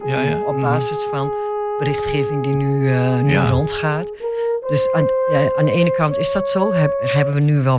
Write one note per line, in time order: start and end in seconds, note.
0.00 4.19 G#4
4.20 4.62 A#4
4.62 6.07 C5
6.07 7.33 C#5